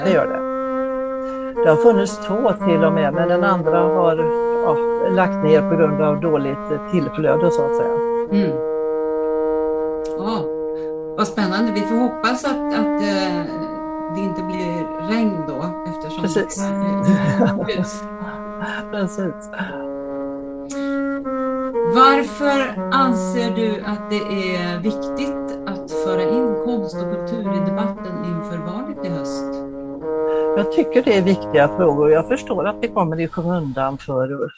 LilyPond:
\new Staff \with { instrumentName = "bassoon" } { \time 4/4 \tempo 4 = 58 c'4. ais8 gis8 g8 f8 dis8 | ais4 g4 gis4 ais4 | dis2. dis'4 | d'4 dis'2. |
g4 gis2 cis4 | cis'8 c'8 ais8 gis8 fis4 gis4 | cis4 dis4 f8 g8 gis4 | cis4 dis4 gis,2 | }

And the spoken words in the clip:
det gör det. Det har funnits två till och med, men den andra har ja, lagt ner på grund av dåligt tillflöde så att säga. Mm. Ja, vad spännande. Vi får hoppas att, att eh, det inte blir regn då eftersom Precis. det är Precis. Varför anser du att det är viktigt att föra in konst och kultur i debatten inför valet i höst? Jag tycker det är viktiga frågor. Jag förstår att det kommer i skymundan för